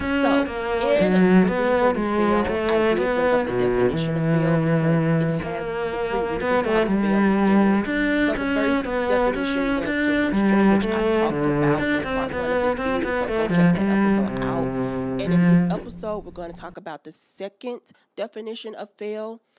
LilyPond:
\new Staff \with { instrumentName = "cello" } { \time 4/4 \tempo 4 = 122 cis'4 ais4 fis4 b4 | gis4 a4 b4 b,4 | e2. ais4~ | ais4 b8 a8 g2 |
d'4 cis'4 b4 cis'4 | d'4 g4 a4 d4 | d'8 c'8 b4 c'8 b8 a8 f8 | g4 c2 f4 | }